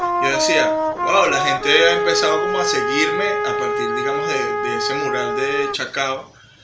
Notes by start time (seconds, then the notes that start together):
0.00 F4
0.32 D#4
0.96 F4
1.28 F#4
1.60 G#4